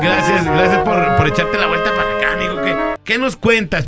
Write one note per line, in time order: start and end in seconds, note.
0.00 0.44 G#3
0.00 0.22 D#4
0.00 0.42 C5
0.00 0.43 G#5
0.22 0.43 F4
0.43 0.86 D#3
0.43 0.86 F#4
0.43 0.61 A#4
0.43 0.84 F#5
0.61 0.82 C5
0.84 1.06 F3
0.84 2.96 G#4
0.84 1.29 C#5
0.84 1.26 F5
1.06 1.26 F#3
1.26 2.53 G#3
1.26 2.55 C5
1.26 2.54 D#5
2.54 2.75 C#4
2.54 2.96 C#5
2.54 2.96 E5
2.76 2.96 D#4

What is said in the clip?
Gracias, gracias por, por echarte la vuelta para acá, amigo. ¿Qué, ¿Qué nos cuentas?